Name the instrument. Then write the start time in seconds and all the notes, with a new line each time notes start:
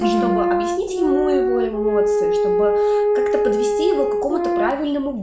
horn
0.00 F4
0.86 F#4
1.72 G#4
4.29 F4